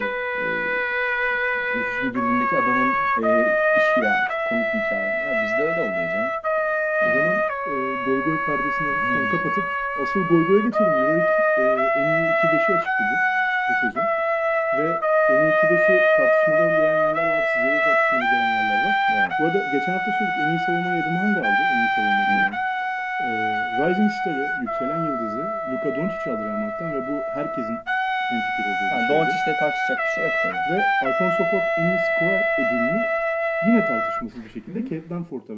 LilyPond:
\new Staff \with { instrumentName = "trumpet" } { \time 4/4 \tempo 4 = 56 b'2 cis''4 dis''8. fis''16 | e''2 dis''4 cis''4~ | cis''2 dis''4 e''4 | fis''4 e''4 dis''2 |
e''4 g''4 fis''2 | g''4 fis''2 e''4~ | e''2 fis''2 | e''8 fis''16 g''16 e''2. | }